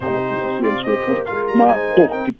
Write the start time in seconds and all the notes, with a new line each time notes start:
0.00 C3 D#4 G4 C5
0.40 C4
0.62 F4 D5
0.82 G4 C5 D#5
1.06 A#3
1.25 G#3 F4 A#4 F5
1.47 G3 A#5
1.66 G#3 D#4 G#5
1.72 C5
1.89 A#3
2.07 C4 A#4 G5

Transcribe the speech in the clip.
van oppositie en so voort, maar tog die